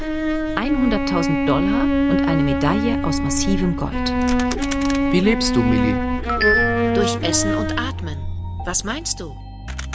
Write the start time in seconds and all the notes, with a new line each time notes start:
0.00 D#4
0.61 C#4
3.91 B3
4.57 C#4
5.23 B3
6.24 A#3
6.40 G#3
6.55 A#3
7.21 D#4